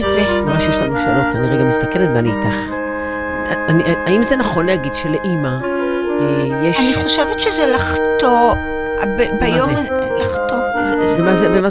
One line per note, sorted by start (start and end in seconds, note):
0.00 0.88 G3
0.00 0.24 G4
0.00 2.69 A#4
0.00 0.43 D5
0.26 0.44 F4
0.44 0.89 D#4
0.44 0.91 D#5
0.88 1.33 A#3
0.88 1.37 D4
0.88 1.33 F5
1.33 2.23 D#3
1.33 5.60 D#4
1.33 2.23 G5
2.23 2.64 G3
2.23 2.70 A#5
2.64 5.55 G#3
2.64 5.60 C5
2.64 6.49 G#5
5.58 6.03 C#4
5.58 6.48 F4
5.58 5.79 C#5
5.79 6.01 B4
6.03 6.47 D4
6.03 9.83 A#4
6.47 7.37 D#4
6.47 10.74 D#4
6.47 10.30 G5
7.39 9.40 D#3
9.41 9.61 D#4
9.61 9.84 D4
9.86 10.08 C4
9.86 10.75 C5
10.08 10.30 A#3
10.30 10.72 G#3
10.30 10.96 F5
10.72 11.16 A#3
10.72 11.19 D4
10.72 11.20 A#4
10.96 11.60 D#5
11.16 11.60 C4
11.16 11.60 D#4
11.16 11.60 G#4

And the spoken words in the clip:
את זה. אני רואה שיש לנו שאלות, אני רגע מסתכלת ואני איתך. אני, האם זה נכון להגיד שלאימא אה, יש... אני חושבת שזה לחטוא, ב- ביום... זה? לחטוא. זה, זה, ומה זה, ומה